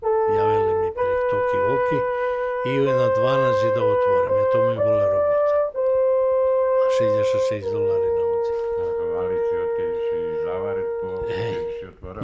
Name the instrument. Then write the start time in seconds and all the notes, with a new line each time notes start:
horn
0.02 A4
0.96 B4
2.85 C5
3.79 B4
4.27 C5
4.76 D5
5.74 C5
7.62 A#4